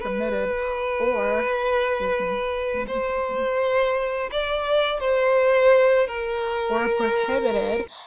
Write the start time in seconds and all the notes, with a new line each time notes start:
0.00 B4
2.87 C5
4.31 D5
5.00 C5
6.07 A#4